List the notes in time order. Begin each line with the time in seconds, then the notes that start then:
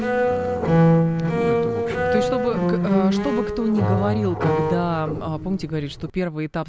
0.00 B3
0.66 E3
1.28 A#3
1.92 B3
2.54 F3
2.86 G3
3.16 G#3
3.78 G#2
4.44 D#3